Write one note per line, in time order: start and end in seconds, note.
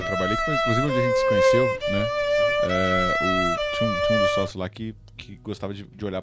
0.00 0.88 E5
0.88 1.77 C5
1.80 2.68 D5
2.68 3.57 E5
3.57 4.46 D5